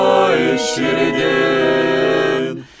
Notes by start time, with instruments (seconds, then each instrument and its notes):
0.00 tuba A#3, trombone C#4, horn A#4, trumpet F#5
0.40 tuba B3, trombone D#4
0.80 tuba C#4, trombone E4, horn G#4, trumpet E5
1.19 tuba A#3, trombone C#4, horn F#4
1.59 tuba B3, trombone D#4, trumpet D#5
2.00 tuba A3, trombone C#4